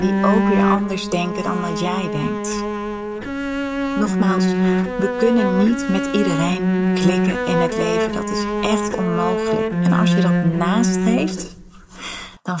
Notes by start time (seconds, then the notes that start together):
0.00 G3
0.78 G#3
3.24 C#4
4.05 F#3
4.85 B3
5.68 C#4
6.48 F#3
7.31 B3
7.70 A3
8.10 G#3
8.93 A3
9.70 F3
10.56 F#3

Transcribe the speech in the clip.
die ook weer anders denken dan dat jij denkt. Nogmaals, we kunnen niet met iedereen klikken in het leven. Dat is echt onmogelijk. En als je dat nastreeft, dan